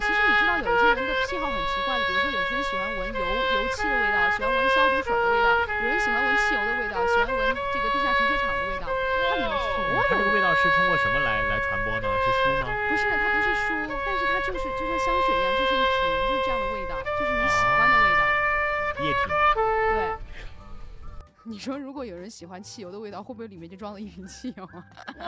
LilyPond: \new Staff \with { instrumentName = "oboe" } { \time 4/4 \tempo 4 = 95 gis'4 ais'8 c''8 cis''2~ | cis''4 c''4 gis'4 c''4 | ais'4 gis'2 ais'8 c''8 | cis''2 c''4 cis''4~ |
cis''2. c''4 | gis'2 cis''4 c''4~ | c''2. d''4~ | d''2 cis''8 d''8 a'4 | }